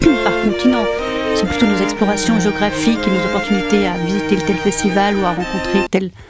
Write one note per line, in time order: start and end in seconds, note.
0.00 0.49 A3
0.00 0.96 F4
0.00 0.48 C5
0.00 0.49 F5
0.49 0.98 A#3
0.49 1.23 A#4
0.49 0.98 D5
0.98 1.47 C4
0.98 1.47 D#4
0.98 1.44 D#5
1.23 1.48 A4
1.44 1.71 A#3
1.44 1.96 D4
1.44 2.68 A#4
1.44 1.94 F5
1.71 1.95 G#3
1.97 2.22 G3
1.97 3.44 D#4
1.97 2.94 G5
2.24 2.48 F3
2.48 2.94 D#3
2.68 2.81 C5
2.84 2.96 D5
2.94 3.42 G#3
2.94 3.45 C5
2.94 3.91 F5
3.42 3.90 A#3
3.42 3.94 D4
3.42 5.39 A#4
3.90 4.89 D#3
3.90 5.64 D#4
3.90 5.39 G5
4.92 5.16 D#4
5.16 5.40 D4
5.39 5.87 C4
5.39 5.87 D#5
5.39 5.87 A5
5.64 5.87 F4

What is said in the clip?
par continent. C'est plutôt nos explorations géographiques et nos opportunités à visiter tel festival ou à rencontrer tel